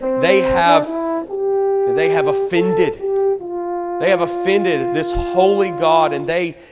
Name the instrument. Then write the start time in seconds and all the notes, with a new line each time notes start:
horn
0.00 C4
0.64 D4
0.83 E4
1.28 G4
2.52 A4
2.99 G4
3.39 F4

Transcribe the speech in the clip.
they have, they have offended. They have offended this holy God, and they